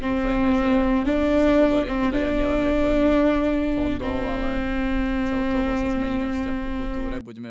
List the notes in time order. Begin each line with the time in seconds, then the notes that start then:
0.00 C4
1.05 D4
1.87 C4
2.12 D4
4.00 C4